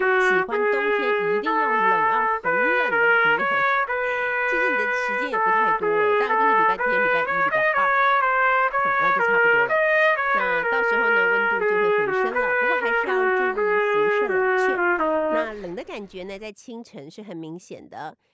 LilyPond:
\new Staff \with { instrumentName = "trumpet" } { \time 4/4 \tempo 4 = 124 fis'4 gis'2 a'4~ | a'4 b'4 ais'4 cis''4 | b'2. a'4 | gis'4 a'4 b'4 cis''8 dis''8 |
cis''4 c''4 cis''4 ais'4 | dis''4 cis''8 b'8 ais'2 | gis'4 fis'8 b'4 ais'8 fis'4 | gis'4. fis'4 f'8 dis'4 | }